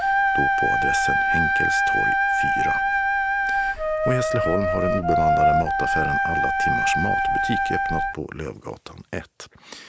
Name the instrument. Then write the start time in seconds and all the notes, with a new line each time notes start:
flute
0.00 G5
3.76 D#5
5.01 F5
5.64 G5